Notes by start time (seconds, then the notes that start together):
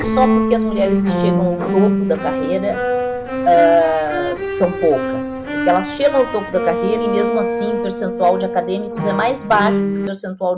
0.02 A3
0.81 G3
1.07 F3
1.65 G3
2.17 C4
2.72 B3
3.26 C4
3.54 D4
3.79 D#4
4.09 F4
4.37 G4
4.90 C4
5.46 D4
6.01 D#4
6.53 A#3
8.98 D#3
9.55 G3